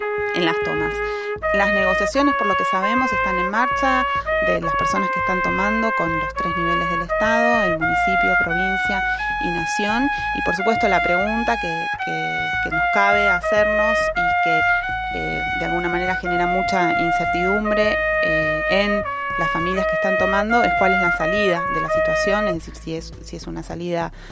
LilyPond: \new Staff \with { instrumentName = "trumpet" } { \time 4/4 \tempo 4 = 85 gis'2 dis''4 cis''4 | c''4 cis''4 dis''8 cis''8 c''4~ | c''4 cis''4 dis''4 f''4 | fis''4 gis''2 f''4 |
gis''4 fis''4 f''4 dis''4 | f''4 fis''2 f''4~ | f''4 dis''2 cis''4 | dis''4 f''4 dis''8 cis''8 dis''4 | }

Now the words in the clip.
en las tomas. Las negociaciones, por lo que sabemos, están en marcha de las personas que están tomando con los tres niveles del Estado, el municipio, provincia y nación. Y por supuesto la pregunta que, que- que nos cabe hacernos y que eh, de alguna manera genera mucha incertidumbre eh, en las familias que están tomando es cuál es la salida de la situación, es decir, si es, si es una salida